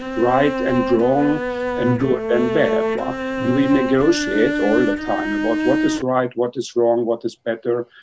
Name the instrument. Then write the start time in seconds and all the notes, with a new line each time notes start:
cello
0.00 C4
1.00 B3
2.00 A3
2.98 C4
4.01 D4
4.97 D#4